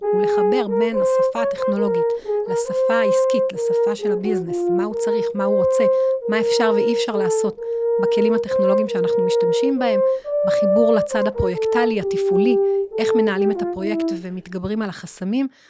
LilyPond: \new Staff \with { instrumentName = "horn" } { \time 4/4 \tempo 4 = 135 gis'4. ais'8 c''4 cis''8 c''8 | ais'4 gis'8 ais'8 c''2 | ais'4 gis'8 fis'8 f'4 ais'4 | c''2 ais'2 |
a'4 ais'2 c''4 | ais'2 c''4 d''4~ | d''4 c''8 ais'8 a'4 g'4~ | g'4 a'4 g'8 f'8 e'4 | }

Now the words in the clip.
הוא לחבר בין השפה הטכנולוגית לשפה העסקית, לשפה של הביזנס, מה הוא צריך, מה הוא רוצה, מה אפשר ואי אפשר לעשות בכלים הטכנולוגיים שאנחנו משתמשים בהם, בחיבור לצד הפרויקטלי, התפעולי, איך מנהלים את הפרויקט ומתגברים על החסמים.